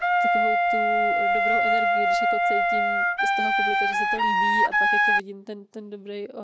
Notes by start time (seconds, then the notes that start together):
0.00 F5
3.17 G5
3.92 G#5
4.18 A#5
4.71 G#5